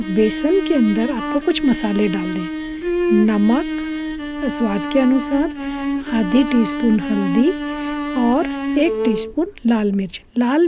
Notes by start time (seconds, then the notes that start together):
0.00 D#4
1.17 D4
1.41 D#4
2.81 F4
3.26 D#4
4.18 D4
5.55 C#4
6.06 D4
6.99 C#4
7.44 D4
8.36 C#4
8.84 A3